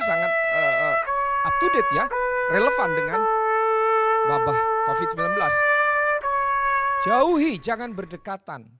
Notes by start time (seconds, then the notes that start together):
0.00 E5
1.06 C#5
2.11 B4
3.12 A4
5.17 D5
6.22 C#5